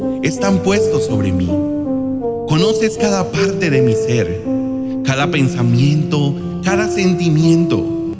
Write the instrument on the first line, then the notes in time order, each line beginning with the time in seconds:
tuba
0.00 C4
0.36 B3
0.73 A3
1.08 C4
1.47 D4
1.84 C4
2.20 A#3
2.57 A3
2.97 A#3
3.35 G3
3.71 A3
4.44 C4
5.21 F3
6.67 F4
7.41 E4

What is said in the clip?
están puestos sobre mí. Conoces cada parte de mi ser, cada pensamiento, cada sentimiento,